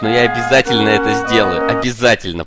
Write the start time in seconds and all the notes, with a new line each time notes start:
0.00 G#3 B3 G#4 F5
0.64 A#3 C#4 F#4 F#5
1.24 B3 D#5
1.53 A#3 C#4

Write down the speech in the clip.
но я обязательно это сделаю. Обязательно.